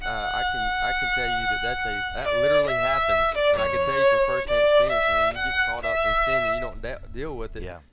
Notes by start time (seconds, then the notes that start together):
0.00 F#5
2.24 D5
2.67 E5
3.34 D5
3.56 C#5
4.47 D5
4.89 E5
5.34 F#5
5.82 E5